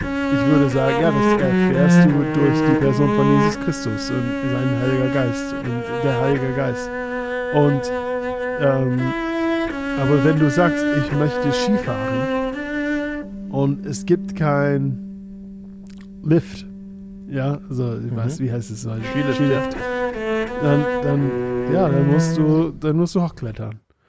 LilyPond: \new Staff \with { instrumentName = "cello" } { \time 4/4 \tempo 4 = 85 cis'4 ais8 gis8 fis8 f8 dis4 | gis4 cis'2. | ais4 b2.~ | b8. e'4 cis'4 d'4 b16~ |
b8. c'4 d'4 g4~ g16~ | g1~ | g2. c'4 | b8 a8 b4 b,4 e4 | }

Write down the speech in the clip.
Ich würde sagen, ja, das erfährst du durch die Person von Jesus Christus und sein Heiliger Geist und der Heilige Geist. Und ähm, aber wenn du sagst, ich möchte Skifahren und es gibt kein Lift, ja, also ich weiß, wie heißt es so? Skilift, Dann, dann, ja, dann musst du, dann musst du hochklettern.